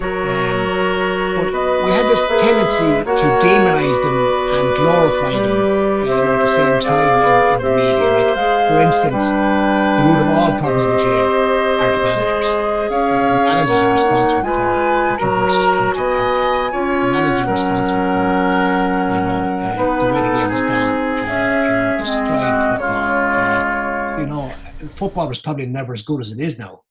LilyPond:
<<
  \new Staff \with { instrumentName = "flute" } { \time 4/4 \tempo 4 = 79 cis''2 dis''4 e''4 | fis''4 d''2. | e''4 f''4 e''4 f''4 | g''2 dis''2~ |
dis''4 f''4 fis''4 gis''4 | ais''4 gis''4. fis''4.~ | fis''2. gis''4 | e''4 dis''4 cis''2 | }
  \new Staff \with { instrumentName = "oboe" } { \time 4/4 ais'2 b'2 | cis''4 b'2. | c''4 d''4 c''2 | b'2 c''2~ |
c''4 cis''2 b'4 | ais'4 dis''4 cis''4 ais'4~ | ais'2 b'8 a'8 gis'4~ | gis'4. fis'8 f'2 | }
  \new Staff \with { instrumentName = "clarinet" } { \time 4/4 fis'2. gis'4 | fis'2. g'4~ | g'4 gis'4 g'4 gis'4 | d'2 g'2 |
gis'2 cis'8 dis'8 f'4 | fis'2 f'4 cis'4~ | cis'2 dis'2 | cis'4 c'4 gis2 | }
  \new Staff \with { instrumentName = "bassoon" } { \time 4/4 fis2 b4 ais8 gis8 | ais4 b2 g4 | c'4. b8 c'8 ais8 gis4 | g2 c'2 |
gis4 cis'4 ais4 gis4 | fis4 b4 cis'4 fis4~ | fis2 b4 c'4 | cis'4 gis4 cis2 | }
>>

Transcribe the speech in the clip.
um, but we have this tendency to demonize them and glorify them, uh, you know, at the same time in, in the media. Like, for instance, the root of all problems in the GAA are the managers. Mm-hmm. The managers are responsible for the club versus county conflict. The managers are responsible for, you know, uh, the way the game has gone, uh, you know, destroying football. Uh, you know, football was probably never as good as it is now.